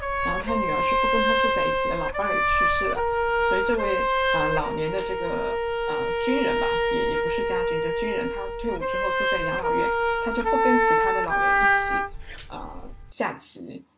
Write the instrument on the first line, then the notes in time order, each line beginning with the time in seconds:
oboe
0.00 C#5
0.46 C5
2.13 D5
2.95 A#4
3.77 C5
4.62 A#4
8.80 C5
9.62 A#4
10.44 A4
11.28 G4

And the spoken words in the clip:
然后他女儿是不跟他住在一起的，老伴儿也去世了，所以这位呃老年的这个呃军人吧，也也不是将军，就军人，他退伍之后住在养老院，他就不跟其他的老人一起呃下棋、